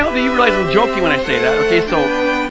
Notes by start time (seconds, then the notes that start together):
0.00 E4 G4 B4 E5
0.32 D4
0.62 C4 C5
1.22 A3 A4 F#5
1.87 B3 D4 B4 G5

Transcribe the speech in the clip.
hope that you realize I'm joking when I say that. Okay, so